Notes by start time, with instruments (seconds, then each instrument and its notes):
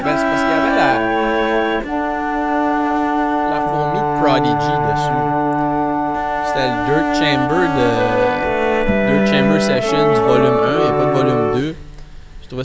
0.00 cello C#4, saxophone E4, clarinet E5, flute G5
0.70 clarinet D5
0.88 cello A3, clarinet C#5
1.82 cello D4, saxophone D4, clarinet A4, flute F#5
3.66 cello D3
6.15 cello D4
7.50 cello C#4
7.94 cello B3, clarinet B4
8.44 cello A3
8.85 cello G3, flute E5
9.79 cello A3, saxophone C#4, clarinet A4
10.22 flute D5
10.68 cello D3, saxophone F#4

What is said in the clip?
Ben, c'est parce qu'il y avait la. Il y avait la, la fourmi de Prodigy dessus. C'était le Dirt Chamber de. Dirt Chamber Sessions volume 1. Il n'y a pas de volume 2. Je trouvais